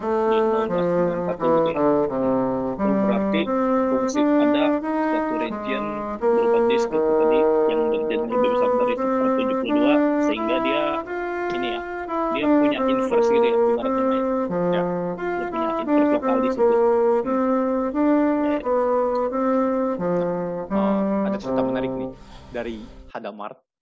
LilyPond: \new Staff \with { instrumentName = "bassoon" } { \time 4/4 \tempo 4 = 87 a4 f4 e8 d8 c4 | g4 c'4 d'4 dis'4 | gis4 ais4 dis2 | b4 c'4 d'4 e'4 |
f'4. e'8 d'8 c'8 ais4 | c'4 f4 f'8 e'8 d'8 c'8 | ais4 c'4 d'4 b4 | c'4 f4 g4 c4 | }